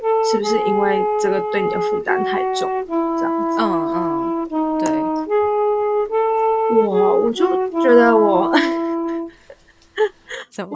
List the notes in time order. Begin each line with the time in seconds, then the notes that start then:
0.00 A4
0.40 G#4
2.03 F#4
2.85 E4
4.47 D#4
5.26 G#4
6.08 A4
6.89 G#4
7.34 F#4
7.69 E4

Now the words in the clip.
是不是因为这个对你的负担太重了，这样子。嗯嗯，对，我我就觉得我怎么？